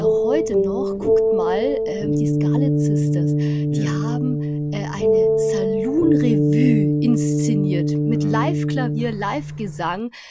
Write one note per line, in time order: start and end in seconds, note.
0.00 0.50 A3
0.50 1.00 G3
1.03 2.00 A3
2.00 4.99 D3
4.99 5.99 A3
6.00 9.00 D3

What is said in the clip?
auch heute noch. Guckt mal, ähm, die Scarlet Sisters. Die ja. haben äh, eine Saloon Revue inszeniert mit ah. Live-Klavier, Live-Gesang,